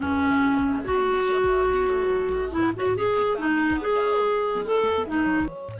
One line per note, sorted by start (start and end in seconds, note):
0.00 0.84 C#4
0.84 2.51 F#4
2.51 2.73 E4
2.76 2.96 F#4
2.96 3.38 G#4
3.38 3.80 D#4
3.80 4.65 G#4
4.65 5.06 A4
5.06 5.48 D#4